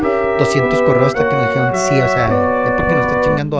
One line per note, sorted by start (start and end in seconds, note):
0.00 0.58 C#4
0.00 1.15 G4
0.00 0.57 A#4
0.00 1.14 E5
0.57 1.14 B3
0.57 1.14 B4
1.14 1.70 A#3
1.14 3.38 F#4
1.14 2.83 C#5
1.14 1.71 F#5
1.70 2.27 F#3
1.70 2.29 E5
2.28 3.38 B3
2.28 3.38 D5
2.85 3.38 B4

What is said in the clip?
200 correos hasta que nos dijeron, sí, o sea, ya para que no esté chingando,